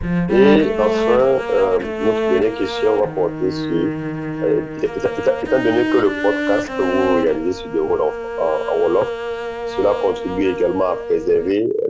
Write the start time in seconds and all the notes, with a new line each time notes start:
0.02 F3
0.29 G3
0.61 A3
1.20 A#3
1.82 A3
2.42 A#3
3.04 D#3
4.85 A#3
5.45 D#4
6.05 D4
6.67 C4
7.27 A#3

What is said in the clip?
Et enfin, notre dernière question va porter sur, étant, donné que le podcast que vous réalisez sur des Wolof, en, en Wolof, cela contribue également à préserver